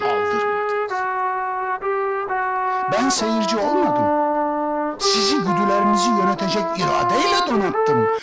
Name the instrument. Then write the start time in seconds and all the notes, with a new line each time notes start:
trombone
0.00 G#4
0.89 F#4
1.81 G4
2.29 F#4
3.18 E4
3.60 D4
5.00 G4
5.46 F4
6.37 E4
6.80 F4
7.51 G4
7.73 A4